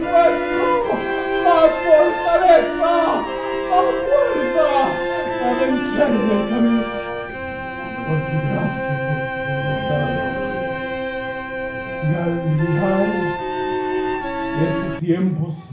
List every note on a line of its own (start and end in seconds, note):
0.00 0.82 D4
0.00 0.80 F4
0.00 0.81 B4
0.00 0.83 F5
0.80 1.64 E4
0.80 1.61 G4
0.80 2.45 C5
0.80 1.64 G5
1.64 2.45 F4
1.64 3.23 F4
1.64 2.45 A5
2.45 3.23 D4
2.45 3.26 D5
2.45 4.06 A#5
3.23 4.04 E4
3.23 4.05 G4
3.23 5.68 C5
4.05 5.27 F4
4.05 7.29 F4
4.05 6.49 A5
5.29 5.68 E4
5.68 6.09 D4
5.68 7.30 D5
6.10 6.48 C4
6.48 7.29 A#3
6.48 12.57 G5
7.29 12.58 C4
7.29 12.56 E4
7.29 14.21 C5
12.58 13.39 F4
12.58 13.38 F4
12.58 14.99 A5
13.38 14.19 D#4
13.38 14.20 F#4
14.19 14.99 C#4
14.19 14.99 E4
14.19 14.99 C#5